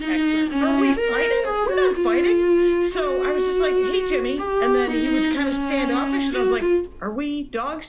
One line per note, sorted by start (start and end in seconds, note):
0.00 0.49 D#4
0.51 0.96 C#4
0.96 1.44 A#4
1.44 1.69 G#4
1.69 1.93 F#4
1.96 2.91 F4
2.91 4.37 F#4
4.38 4.87 G4
4.87 5.35 D#4
5.35 6.32 C#4
6.32 6.57 F#4
6.60 6.85 F4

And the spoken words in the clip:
contact terms. With are we Jimmy. fighting? We're not fighting. So I was just like, hey, Jimmy. And then he was kind of standoffish. And I was like, are we dogs